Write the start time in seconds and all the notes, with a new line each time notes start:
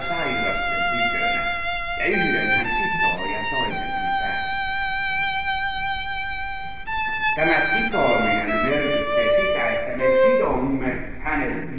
0.00 F5
2.11 G5
2.64 A5
3.17 A#5
3.69 G5
6.86 A5
7.37 G5
7.92 F5
8.47 E5
8.70 D5
9.98 C5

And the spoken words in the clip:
sairasten tykönä. Ja yhden hän sitoo ja toisen hän päästää. Tämä sitoaminen merkitsee sitä, että me sidomme hänet